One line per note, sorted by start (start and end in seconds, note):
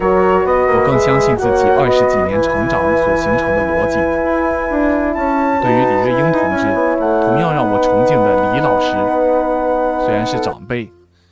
0.00 0.44 F#3
0.00 0.91 F#4
0.00 0.45 A#4
0.00 0.46 C#5
0.44 0.67 B3
0.44 1.37 B4
0.44 0.90 D#5
0.67 0.90 A#3
0.90 1.37 G#3
0.90 1.36 G#4
0.90 1.35 E5
1.36 1.83 A#3
1.36 2.28 F#4
1.36 1.85 C#5
1.36 1.83 F#5
1.83 2.29 B3
1.83 5.17 B4
1.83 2.30 D#5
2.29 4.23 E3
2.29 5.60 E4
2.29 5.13 G#5
4.23 4.69 E4
4.70 5.15 D4
5.13 5.61 C#4
5.13 5.60 C#5
5.13 6.05 A5
5.60 6.09 D#4
5.60 6.06 F#4
5.60 6.52 B4
6.05 7.44 E4
6.05 6.31 E4
6.05 6.96 G#5
6.31 6.50 D#4
6.50 6.73 C#4
6.50 7.45 C#5
6.73 6.96 B3
6.99 7.45 A3
6.99 10.53 F#5
7.45 10.53 B3
7.45 10.53 D#4
7.45 10.31 B4
10.31 10.53 A4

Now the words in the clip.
我更相信自己二十几年成长所形成的逻辑。对于李瑞英同志，同样让我崇敬的李老师，虽然是长辈，